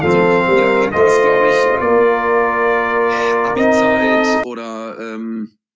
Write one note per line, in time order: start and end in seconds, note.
0.00 0.46 F3
0.00 0.92 C4
0.00 0.44 A4
0.00 0.89 F5
0.46 0.90 G3
0.46 0.92 A#4
0.91 1.80 A3
0.91 3.57 F4
0.91 1.80 C5
0.91 1.79 D#5
1.80 3.55 A#3
1.80 4.00 A#4
1.80 3.56 D5
3.55 4.43 C4
3.55 4.44 D#4
3.55 4.44 D#5
4.00 4.44 A4